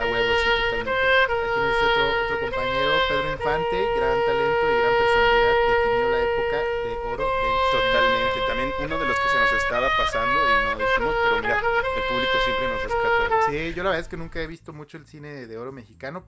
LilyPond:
\new Staff \with { instrumentName = "oboe" } { \time 4/4 \tempo 4 = 142 ais'2 c''4 ais'4~ | ais'2 c''2 | ais'1~ | ais'1~ |
ais'4 c''2.~ | c''4 cis''2 dis''4 | cis''4. c''8 ais'4 gis'8 ais'8 | c''2~ c''8 ais'4 a'8 | }